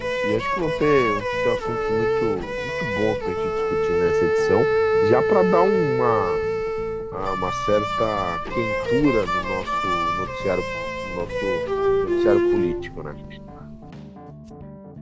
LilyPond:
\new Staff \with { instrumentName = "viola" } { \time 4/4 \tempo 4 = 149 b'4 cis''8 b'8 cis''4 b'4 | a'2 b'2 | a'1~ | a'1~ |
a'2 d''2~ | d''4 c''4 ais'8 c''8 d''8 c''8 | d''4. c''2~ c''8 | b'4 g'4 f'2 | }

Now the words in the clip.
e acho que vão ter, vão ter assuntos muito, muito bons para a gente discutir nessa edição, já para dar uma, uma certa quentura no nosso noticiário, no nosso noticiário político, né?